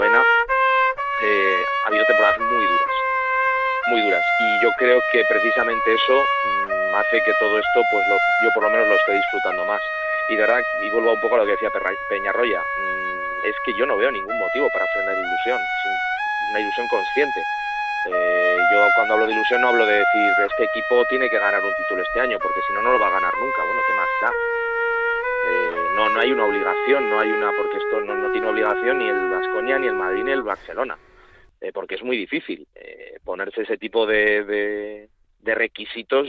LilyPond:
\new Staff \with { instrumentName = "trumpet" } { \time 4/4 \tempo 4 = 63 ais'8 c''8 cis''4 dis''8 cis''8 c''4 | f''4 dis''4 cis''4 dis''4 | f''4 dis''8 f''16 fis''16 dis''2 | cis''2. e''4 |
fis''4 gis''2 dis''8 f''8 | fis''16 gis''16 fis''8 f''8 dis''2 cis''8~ | cis''8 c''4 ais'4 b'8 cis''8 gis'8~ | gis'4. fis'2~ fis'8 | }